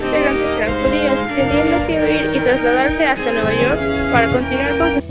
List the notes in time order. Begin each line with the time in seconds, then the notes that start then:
0.00 C4 D#4 G4 D#5
0.31 A#3
0.61 G#3 C5 F5
1.27 A#3 D4 A#4
1.87 D#3 D#4 G5
2.53 D#4
3.15 C4 G#4 G#5
3.74 C#4 F5
4.39 A#3 A#4 G5